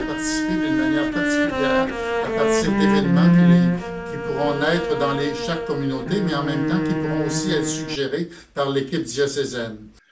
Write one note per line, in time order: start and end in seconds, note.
0.00 1.12 D#4
1.12 1.49 D4
1.49 1.87 C4
1.90 2.26 A#3
2.26 2.64 A3
2.65 3.03 G3
3.03 3.78 F3
3.78 6.06 A#3
6.06 7.95 D#3